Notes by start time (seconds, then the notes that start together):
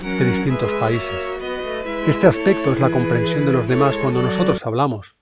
0.00 F#3 C#4 A#4 F#5
0.47 G#3 G#4 B4 E5
0.90 A#3 F#4 C#5
1.40 B3 B4 D#5
1.63 A3
1.84 G#3 E4 E5
2.31 A3 A4 C#5
2.75 E3 G#4 B4
3.67 A3 A4 C#5
3.91 G#3
4.12 F#3 F#4 D5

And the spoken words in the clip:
de distintos países, este aspecto es la comprensión de los demás cuando nosotros hablamos.